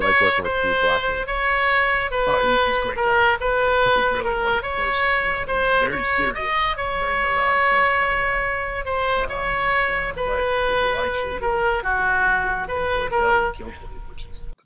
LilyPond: \new Staff \with { instrumentName = "oboe" } { \time 4/4 \tempo 4 = 142 cis''4 c''2 cis''4~ | cis''4 b'2 ais'4 | b'2 ais'4 cis''4~ | cis''4 c''4 cis''4 dis''4 |
cis''1~ | cis''4 c''4 cis''2 | b'2. ais'4 | fis'2 b'4 ais'4 | }